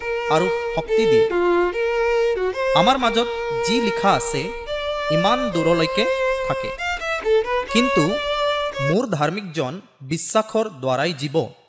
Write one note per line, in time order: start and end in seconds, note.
0.00 0.85 A#4
0.87 1.30 A4
1.30 1.72 F4
1.73 2.36 A#4
2.36 2.53 F#4
2.53 2.96 C5
2.99 4.66 A#4
4.66 5.51 D5
5.51 6.78 C5
6.78 6.99 F5
7.00 7.21 E5
7.24 7.44 A4
7.44 7.65 B4
7.68 8.08 C#5
8.08 8.72 D5
8.73 8.94 C#5